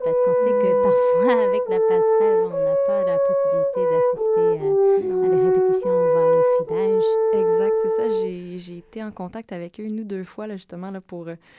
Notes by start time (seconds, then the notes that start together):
0.00 B4
1.66 A4
2.50 C#5
3.73 B4
4.17 A4
4.60 G4
5.01 F#4
5.81 B4
6.67 A4